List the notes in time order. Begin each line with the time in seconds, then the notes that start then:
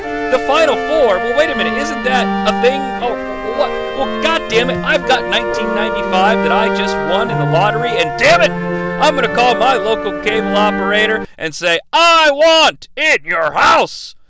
0.00 D4 A4 D5 F5
0.51 C4
1.01 A#3 A#4
1.52 A3
2.01 G3 G5
3.02 C4 G4 C5 D#5
3.51 A#3
4.01 A3 F4
4.52 F3
5.01 A#3 A#4 D5
5.54 A3
6.01 G3
6.26 G4
6.76 D#5
7.25 D3 F4 F5
7.77 D#3
8.26 F3 A4 C5
9.24 F#3 D4 D5
10.24 G3 G4 A#4